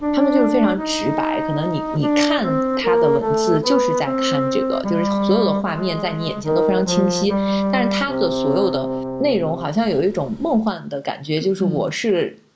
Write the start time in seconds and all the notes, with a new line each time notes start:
0.00 D4
0.77 D#4
2.00 D4
2.41 C4
2.83 A#3
3.20 A3
3.62 B3
4.03 C4
4.82 G3
5.63 G#3
6.43 D#3
6.85 F3
7.28 G3
8.06 C3